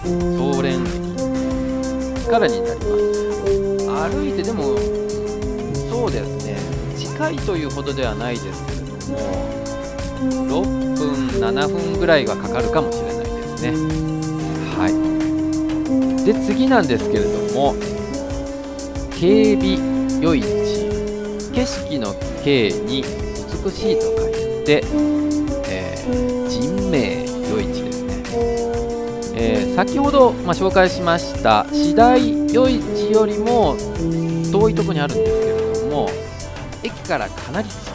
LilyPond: \new Staff \with { instrumentName = "tuba" } { \time 4/4 \tempo 4 = 53 f4 c'4 ais8 gis8 g4 | gis4 cis2. | cis'4 c'4 g4 ais4 | dis4 dis'4 c'4 gis4 |
cis'4 c'4 gis4 cis'4 | gis4 a4 d'8 cis'8 b4~ | b4 ais4 b4 cis'4 | d'4 gis4 e4 a4 | }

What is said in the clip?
総連駅からになります。歩いてでも、うん、そうですね。近いというほどではないですけれど も6分7分ぐらいはかかるかもしれないですね。はい。で次なんですけれども警備夜市景色の景に美しいと書いて、えー、人名夜市ですね、えー、先ほど、まあ、紹介しました次第夜市よりも遠いところにあるんですけれども駅からかなり